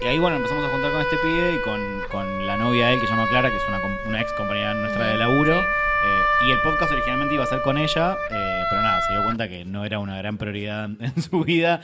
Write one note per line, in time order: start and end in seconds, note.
0.00 2.07 B4
2.10 4.17 C#5
4.18 8.30 D5
8.30 9.34 E5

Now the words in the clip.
y ahí, bueno, empezamos a juntar con este pibe y con, con la novia de él, que se llama Clara, que es una, com- una ex compañera nuestra de laburo. sí. Eh, y el podcast originalmente iba a ser con ella, eh, pero nada, se dio cuenta que no era una gran prioridad en su vida.